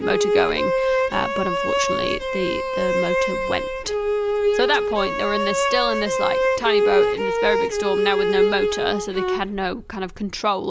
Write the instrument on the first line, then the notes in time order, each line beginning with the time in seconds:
violin
0.00 G#4
0.55 C5
1.10 C#5
2.19 C5
3.86 G#4
4.95 C#5
6.05 C5
6.63 G#4
7.17 A#4
7.70 G#4
9.14 F#4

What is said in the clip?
motor going. Uh, but unfortunately, the the motor went. So at that point, they were in this still in this like tiny boat in this very big storm now with no motor, so they had no kind of control